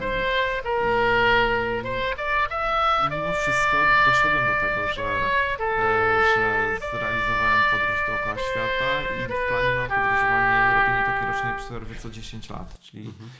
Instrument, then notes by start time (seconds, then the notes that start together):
oboe
0.00 C5
0.64 A#4
1.84 C5
2.17 D5
2.49 E5
3.10 D5
4.96 C#5
5.58 A4
6.80 D5
8.36 C5
9.29 B4
9.89 G4